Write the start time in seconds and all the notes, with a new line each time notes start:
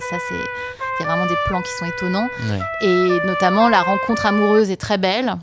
0.00 B4
0.79 C5
1.03 D5
1.52 B4
2.59 E5
3.08 D5
3.59 C5
4.08 D5